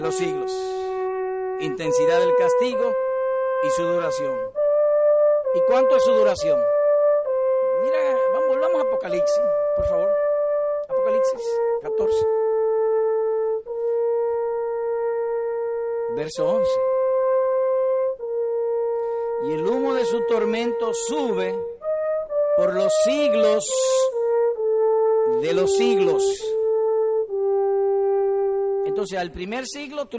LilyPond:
\new Staff \with { instrumentName = "horn" } { \time 4/4 \tempo 4 = 66 fis'2 b'4 c''4~ | c''4 d''4 c''4 d''4 | c''2 d''2 | c''8 ais'8 a'2 ais'4~ |
ais'2 c''2 | ais'1 | dis''8 d''8 dis''8 d''8 c''8 ais'8 a'4 | g'4 a'4 g'2 | }